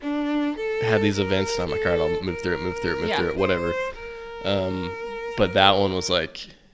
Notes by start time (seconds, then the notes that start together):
0.02 D4
0.56 A4
1.13 A#4
1.66 A4
2.26 A#4
3.37 C5
3.94 A#4